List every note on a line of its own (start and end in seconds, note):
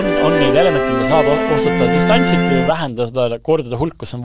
0.00 0.55 B3
0.00 0.56 D4
0.00 1.08 G4
0.00 0.54 D5
0.55 1.09 C4
0.55 2.71 C4
0.55 1.63 E5
1.08 1.63 A3
1.08 2.70 A4
1.63 2.71 F3
1.63 2.71 F5